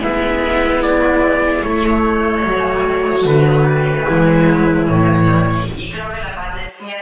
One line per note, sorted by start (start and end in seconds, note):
0.00 1.64 G#3
0.00 1.63 B3
0.00 2.43 E4
0.00 0.82 E5
0.82 1.63 D5
1.63 2.44 A3
1.63 4.08 A3
1.63 3.25 C#5
2.44 3.24 F#3
2.44 4.05 F#4
3.24 4.05 D3
3.24 4.88 B4
4.05 4.88 E3
4.05 4.88 G#3
4.05 5.67 E4
4.88 5.69 A2
4.88 5.69 E3
4.88 5.69 C#5